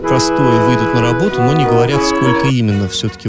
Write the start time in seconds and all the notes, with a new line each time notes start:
0.00 E3 E4 G#4 B4
1.26 B3 F#4
1.62 D#3
1.87 C#3 E4 G#4 C#5
2.21 A#4